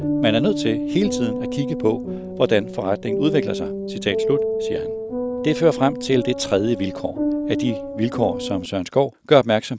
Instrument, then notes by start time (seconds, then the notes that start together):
tuba
0.00 D4
1.03 B3
2.04 F#3
3.04 G3
4.08 A3
5.10 B3
6.12 C#4
7.16 D4
7.64 C#4
8.14 B3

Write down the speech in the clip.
Man er nødt til hele tiden at kigge på, hvordan forretningen udvikler sig. Citat slut, siger han. Det fører frem til det tredje vilkår af de vilkår, som Søren Skov gør opmærksom